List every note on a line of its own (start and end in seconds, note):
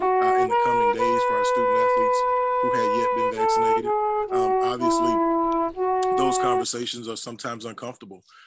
0.00 0.48 F#4
0.48 0.95 A#4
0.97 3.34 B4
3.34 3.81 A4
3.81 4.26 G#4
4.26 4.73 F#4
4.76 5.71 E4
5.73 6.63 F#4